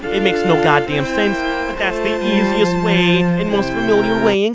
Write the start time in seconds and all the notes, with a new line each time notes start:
0.00 D4 F4 A4 F5
0.85 C4 E4 C5 G5
1.28 A#3
1.77 A3 F4 A5
2.20 G3
2.59 F3
3.48 C3 E4 G5
3.93 A#4